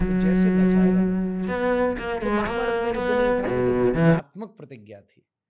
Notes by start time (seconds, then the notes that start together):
0.00 F#3
1.47 B3
1.98 A#3
2.21 G#3
2.46 A#3
2.94 B3
3.47 B2
3.94 E3